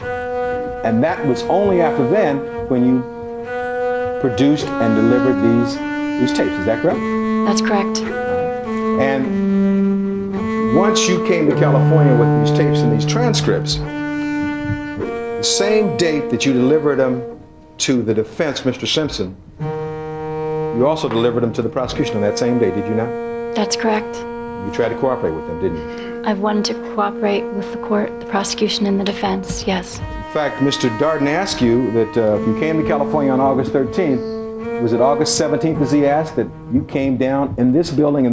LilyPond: \new Staff \with { instrumentName = "double bass" } { \time 4/4 \tempo 4 = 52 b4 ais2 b4 | cis'4 d'4 a4 b8 a8 | g4 a4 d2 | d'4 ais2 dis'4~ |
dis'4 dis2 ais4~ | ais1~ | ais2 dis'2 | a2 ais4 dis4 | }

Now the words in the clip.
right? And that was only after then when you produced and delivered these these tapes. Is that correct? That's correct. All right. And once you came to California with these tapes and these transcripts, the same date that you delivered them to the defense, Mr. Simpson, you also delivered them to the prosecution on that same day, did you not? That's correct. You tried to cooperate with them, didn't you? I've wanted to cooperate with the court, the prosecution, and the defense. Yes. In fact, Mr. Darden asked you that uh, if you came to California on August 13th, was it August 17th, as he asked, that you came down in this building in